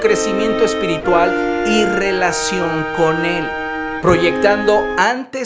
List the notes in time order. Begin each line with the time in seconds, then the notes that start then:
0.00 C4 D#4 A4 D#5
1.02 D4 F4 A#4 F5
2.03 D#4 G5
4.01 C4 G#4 G#5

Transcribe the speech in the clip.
crecimiento espiritual y relación con Él, proyectando ante